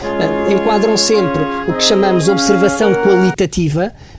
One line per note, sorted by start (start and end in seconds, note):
0.00 1.10 C#3
0.00 1.12 G#3
0.00 1.14 F4
0.00 1.69 C#5
1.10 1.66 C#4
1.10 1.67 F4
1.10 2.81 G#4
1.67 2.23 C4
1.67 2.20 D#4
1.67 2.25 D#5
2.20 3.33 C#4
2.20 2.79 C#4
2.20 2.80 F5
2.79 3.34 A#3
2.79 3.34 A#4
2.79 3.34 F#5